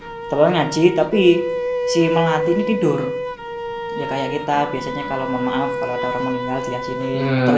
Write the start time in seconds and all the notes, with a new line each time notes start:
0.00 A#4
1.11 B4
3.37 A#4
4.50 B4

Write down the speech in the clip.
teman ngaji tapi si melati ini tidur ya kayak kita biasanya kalau mohon maaf kalau ada orang meninggal di sini Hmm.